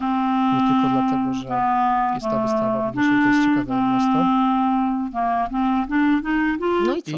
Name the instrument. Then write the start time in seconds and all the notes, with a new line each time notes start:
clarinet
0.00 C4
1.47 B3
2.20 A3
2.93 D4
3.66 C4
5.12 A#3
5.50 C4
5.87 D4
6.21 D#4
6.58 F4